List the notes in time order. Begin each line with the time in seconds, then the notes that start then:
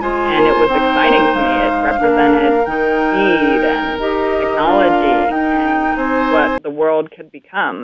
0.00 G#3 F4 C5 G#5
0.34 A#3
0.66 C4 D#4 G5
1.02 A#3
1.33 G#3 F5
1.96 A#3 D4 A#4
2.65 D#3 D#4 G5
3.98 D#4 G4 D#5
4.62 D4 F4 F5
5.28 D#4 G5
5.96 C4 C5 G#5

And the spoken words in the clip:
And it was exciting to me. It represented speed and technology and what the world could become.